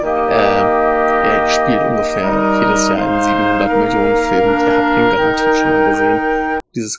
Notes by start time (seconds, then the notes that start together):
0.00 D#3 A#3 G4 D#5
2.21 G3 D#4 A#4
2.95 G#3 C5 F5
3.68 A#3 A#4
4.42 D4
5.16 D#3 D#4 G5